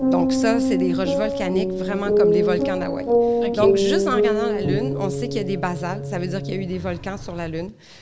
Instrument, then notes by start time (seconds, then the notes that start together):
tuba
0.00 C4
1.04 C#4
1.53 F#3
2.07 G#3
2.58 C#4
3.07 A#3
3.60 G3
4.11 G#3
4.64 C#3